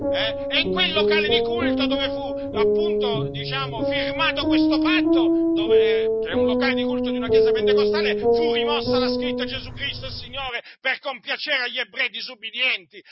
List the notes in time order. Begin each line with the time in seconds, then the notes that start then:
0.00 C#4
0.63 F#3
0.94 G#3
1.28 A#3
1.60 C4
1.89 C#4
2.53 G#3
3.13 C#3
3.78 C#4
4.42 D#4
5.04 E4
5.66 A3
6.33 B3
7.28 A3
7.57 G#3
8.21 A#3
8.85 B3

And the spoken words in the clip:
Eh? E in quel locale di culto dove fu appunto, diciamo, firmato questo patto, dove, eh, che è un locale di culto di una chiesa pentecostale, fu rimossa la scritta Gesù Cristo il Signore per compiacere agli ebrei disubbidienti.